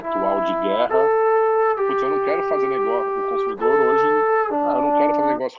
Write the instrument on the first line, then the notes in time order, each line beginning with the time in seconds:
trombone
0.00 E4
0.89 A4
1.77 G4
3.61 A4
4.50 D4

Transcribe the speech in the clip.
atual de guerra, putz, eu não quero fazer negócio. O consumidor hoje, ah, eu não quero fazer negócio